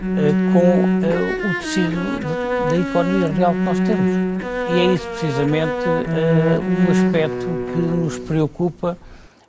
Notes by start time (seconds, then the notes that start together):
0.00 F#3
1.14 F#4
1.39 F4
1.63 D#4
1.94 C#4
2.22 B3
2.75 C#4
3.29 F#3
4.42 B3
4.96 A#3
5.48 B3
6.05 E3
6.60 F#3
7.16 B2